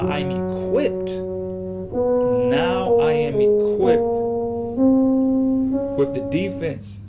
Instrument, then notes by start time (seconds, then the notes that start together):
tuba
0.00 F#3
1.93 B3
2.85 A#3
3.31 G#3
3.82 A#3
4.76 C4
5.71 C#4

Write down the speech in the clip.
I'm equipped. Now I am equipped with the defense,